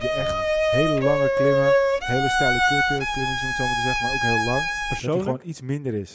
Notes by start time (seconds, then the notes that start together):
0.00 D#5
1.00 C#5
2.00 F#5
3.00 G#5